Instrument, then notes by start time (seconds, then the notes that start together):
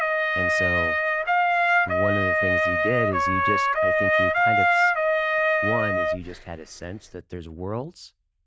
trumpet
0.00 D#5
1.26 F5
1.89 D#5
3.12 C#5
3.75 D#5
4.34 F5
4.95 D#5